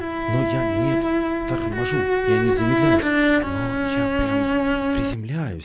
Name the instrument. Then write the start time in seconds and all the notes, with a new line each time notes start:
cello
0.00 E4
1.72 F#4
2.56 E4
3.02 D4
3.42 C#4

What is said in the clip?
но я не торможу, я не замедляюсь, но я прям приземляюсь.